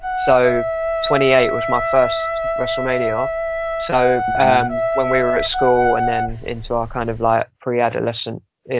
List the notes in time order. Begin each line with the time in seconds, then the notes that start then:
0.00 F#5
0.42 E5
3.91 F#5
4.68 E5
5.51 F#5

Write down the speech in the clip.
So 28 was my first WrestleMania. So mm-hmm. um, when we were at school and then into our kind of like pre-adolescent, you